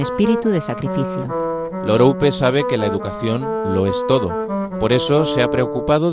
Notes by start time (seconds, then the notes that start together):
0.00 B3
0.22 A#3
0.42 G#3
0.83 F#3
1.27 E3
1.70 F#3
2.57 B3
2.76 A3
2.98 G#3
3.39 A3
3.84 B3
4.27 A3
4.47 G3
4.69 F#3
4.88 E3
5.12 D3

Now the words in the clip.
espíritu de sacrificio. Loroupe sabe que la educación lo es todo. Por eso se ha preocupado